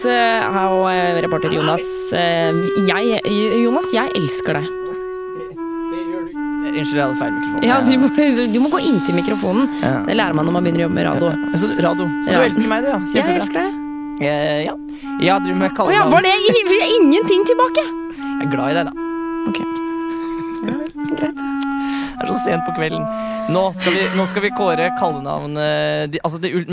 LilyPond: \new Staff \with { instrumentName = "clarinet" } { \time 4/4 \tempo 4 = 76 fis'2. g'4 | fis'2. e'4 | d'2. cis'4 | d'1~ |
d'2. cis'4 | fis'4 e'2 cis'4 | e'2~ e'8 d'8 cis'4 | b4 a4 fis4 b4 | }